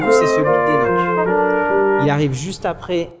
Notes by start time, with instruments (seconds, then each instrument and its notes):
0.00 tuba A3, trombone C4, horn C5, trumpet F5
0.21 trumpet D#5
0.43 tuba A#3, trombone F4, trumpet D5
0.64 horn A#4
0.84 tuba F3, trumpet C5
1.05 horn A4
1.15 trombone D#4
1.24 tuba F#3, trombone D4, trumpet A#4
1.68 tuba G3, horn G4